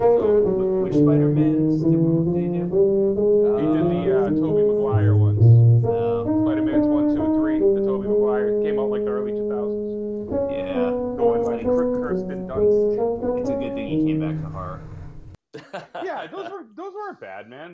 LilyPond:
\new Staff \with { instrumentName = "tuba" } { \time 4/4 \tempo 4 = 134 ais8 gis8 fis4 d4 dis4 | e4 f4 g4 gis4 | dis8 f8 g8 dis8 gis4 gis,4 | ais,4 ais4 dis'4 d'4 |
dis'4 g4 gis2~ | gis2. cis'4 | b4 ais4 b4 fis4 | gis4 ais8 b8 cis'4 dis4 | }